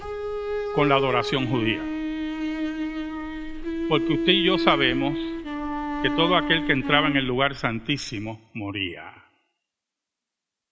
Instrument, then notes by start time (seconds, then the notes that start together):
viola
0.00 G#4
1.35 D#4
3.63 E4
5.43 D4
6.81 C#4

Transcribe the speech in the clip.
con la adoración judía. Porque usted y yo sabemos que todo aquel que entraba en el lugar santísimo moría.